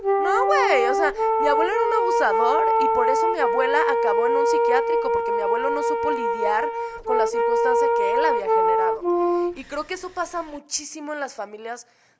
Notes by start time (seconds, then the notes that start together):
0.00 G4
1.13 A4
1.69 A#4
2.26 A4
3.36 A#4
7.04 A4
7.30 A#4
8.42 A4
8.99 F4